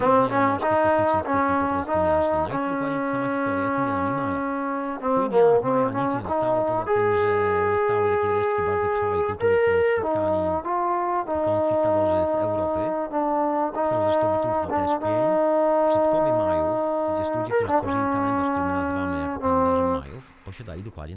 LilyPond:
\new Staff \with { instrumentName = "trombone" } { \time 4/4 \tempo 4 = 96 c'8 cis'8 dis'4 cis'4 dis'4 | cis'1 | c'8 ais8 c'8 cis'8 dis'4 gis'4~ | gis'2. ais'4 |
dis'4 f'4 dis'2~ | dis'4 d'4 dis'4. d'8 | dis'1 | ais'16 d'16 cis'2~ cis'8 c'4 | }